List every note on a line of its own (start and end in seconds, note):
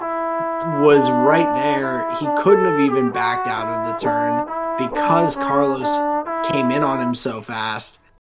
0.00 0.90 E4
0.92 1.81 D4
1.81 2.23 E4
2.23 2.45 D4
2.47 2.88 A4
2.88 3.10 G4
3.13 3.57 F#4
3.57 4.02 E4
4.04 4.46 D4
4.46 4.91 E4
4.94 5.33 D4
5.33 5.78 C#4
5.81 6.25 D4
6.25 7.15 E4